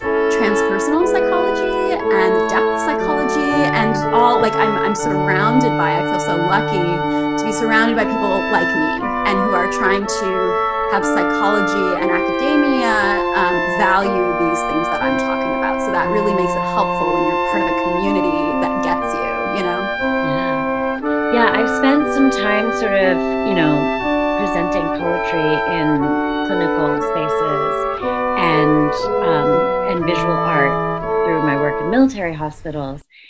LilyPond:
<<
  \new Staff \with { instrumentName = "oboe" } { \time 4/4 \tempo 4 = 60 a'4 b'4 cis''4 d''4 | e''4 fis''2. | a''4 d''4 e''4 f''4 | g''4 a''4 g''2 |
a''2. g''4~ | g''4 fis''4 g''4 a''4~ | a''4 g''4 fis''4 e''4 | d''4 e''4 d''4 cis''4 | }
  \new Staff \with { instrumentName = "saxophone" } { \time 4/4 e'2. fis'4 | a'1~ | a'4 b'4 cis''4 d''4 | c''2 d''4 c''4~ |
c''2 d''2 | c''4 d''2 e''4 | d''4 a'4. b'8 cis''4 | b'2 a'8 gis'8 a'4 | }
  \new Staff \with { instrumentName = "trombone" } { \time 4/4 cis'4 b4 a4. d'8~ | d'8 cis'8 d'2. | e'4 f'8 g'8 a'2 | g'4 f'8 e'8 f'4 e'4 |
f'1 | e'4 a'4 g'2 | fis'4 e'4 fis'8 a'4 g'8 | fis'4 b4 e'2 | }
  \new Staff \with { instrumentName = "tuba" } { \time 4/4 a4 gis4 a4 fis8 d8 | a4 d2 d'4 | c'4 b4 a4 d'4 | e'4 f'4 ais4 c'4 |
f4 f'8 e'8 d'8 c'8 ais4 | c'4 d'8 c'8 b4 c'4 | d'4 cis'4 d'4 a4 | b8 a8 gis8 fis8 e4 a4 | }
>>